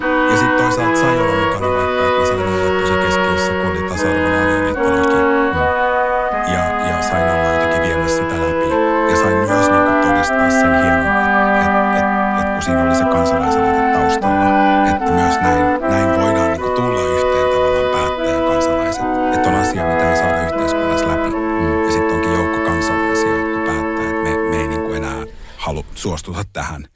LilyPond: <<
  \new Staff \with { instrumentName = "flute" } { \time 4/4 \tempo 4 = 76 b'4. cis''8 dis''4 cis''4~ | cis''4 b'4 cis''4 dis''4~ | dis''4 e''4 b'4 c''4 | d''8 e''16 f''16 e''4 d''2 |
e''4 fis''4 g''4 fis''4 | e''4 dis''2 e''4 | fis''4 e''2 cis''4~ | cis''1 | }
  \new Staff \with { instrumentName = "oboe" } { \time 4/4 fis'4 gis'8 ais'8 b'4 ais'4~ | ais'4 gis'4 fis'2 | gis'2. a'4 | g'1~ |
g'4 a'4 b'4 a'4 | g'8 a'8 b'2.~ | b'8 a'8 gis'4 b'4 a'4~ | a'1 | }
  \new Staff \with { instrumentName = "clarinet" } { \time 4/4 dis'4 e'4 fis'2~ | fis'4 dis'4 cis'4 b4~ | b2 e'2 | d'4 c'4 b2 |
c'2 d'4 c'8 d'8 | e'4 fis'2 e'4 | dis'4 b4 e'2~ | e'1 | }
  \new Staff \with { instrumentName = "bassoon" } { \time 4/4 b4 e4 b4 fis4~ | fis4 gis4 ais4 b4 | gis4 e2 a4 | b4 c'4 g2 |
c'8 b8 a4 g4 a8 b8 | c'4 b2. | b,4 e4 gis4 a4~ | a1 | }
>>